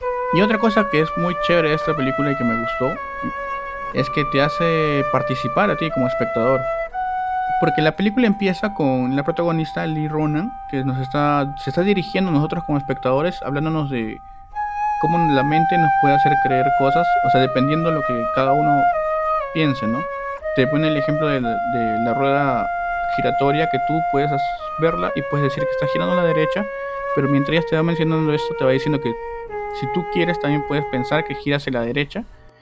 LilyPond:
\new Staff \with { instrumentName = "flute" } { \time 4/4 \tempo 4 = 61 b'8 cis''8 d''4 e''4 cis''4 | d''2 e''4 fis''4 | g''1~ | g''2~ g''8. gis''4 g''16~ |
g''8. f''4 dis''4 f''8 dis''8 cis''16~ | cis''8. dis''4 f''2~ f''16~ | f''4 dis''8 cis''8 c''4 cis''4 | ais'2 gis'2 | }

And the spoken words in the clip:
Y otra cosa que es muy chévere de esta película y que me gustó es que te hace participar a ti como espectador porque la película empieza con la protagonista Lee Ronan, que nos está, se está dirigiendo a nosotros como espectadores, hablándonos de cómo la mente nos puede hacer creer cosas, o sea, dependiendo de lo que cada uno piense, ¿no? Te pone el ejemplo de, la rueda giratoria que tú puedes verla y puedes decir que está girando a la derecha, pero mientras ella te va mencionando esto, te va diciendo que si tú quieres también puedes pensar que gira hacia la derecha